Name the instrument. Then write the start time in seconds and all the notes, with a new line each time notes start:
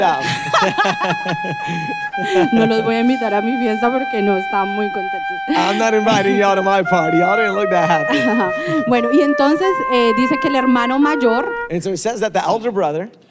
trumpet
0.00 G#5
2.11 G5
6.84 F5
7.53 D#5
8.95 D5
9.62 C5
11.01 A#4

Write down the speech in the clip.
job. No los voy a invitar a mi fiesta porque no están muy contentos. I'm not inviting y'all to my party. Y'all didn't look that happy. Bueno, y entonces eh, dice que el hermano mayor And so it says that the elder brother,